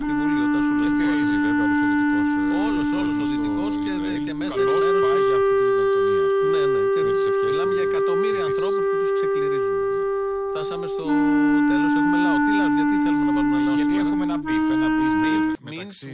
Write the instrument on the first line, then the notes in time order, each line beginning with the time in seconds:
clarinet
0.00 D4
4.53 G4
11.04 D4
14.42 D#4